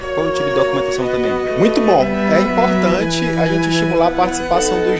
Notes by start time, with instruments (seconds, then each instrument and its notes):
0.00 cello A#3, viola F#4, violin C#5
0.96 cello B3, violin B4 D#5
1.49 cello A3
1.98 cello G3, viola B3, violin E5
2.49 cello F#3
2.98 cello E3, viola E4, violin G#5
3.99 cello B3, violin F#5
4.51 viola D#4, violin A4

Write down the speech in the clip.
Qual é o tipo de documentação também? Muito bom. É importante a gente estimular a participação dos